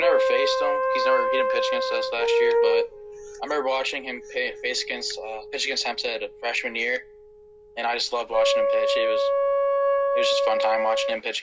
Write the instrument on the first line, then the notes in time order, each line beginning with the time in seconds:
horn
0.00 C5
2.18 A#4
2.89 G#4
8.31 C#5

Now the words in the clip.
never faced him. He's never he didn't pitch against us last year, but I remember watching him pay, face against uh, pitch against Hempstead freshman year, and I just loved watching him pitch. It was it was just fun time watching him pitch